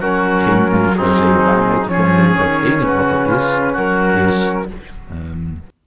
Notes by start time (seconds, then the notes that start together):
0.00 F#3 C#4 F#4 A#4
0.71 F4
0.94 C4 D#4 G#4
1.87 F3 C#4 G#4 C#5
2.37 D#3
2.82 C#3 F#4 B4
3.29 F4
3.72 F#3 F#4 A#4